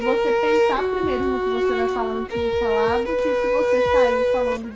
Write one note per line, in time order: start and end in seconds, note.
0.00 0.76 A#4
0.77 2.29 F#4
2.29 3.05 A#4
3.05 4.57 B4